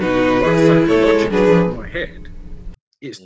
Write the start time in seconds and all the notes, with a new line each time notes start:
0.00 B2 D#4 F#4 B4
0.43 E3 E4 G#4
0.86 A3 A4 C#5
1.11 G#3
1.30 F#3 D4 G#4 B4
1.48 F3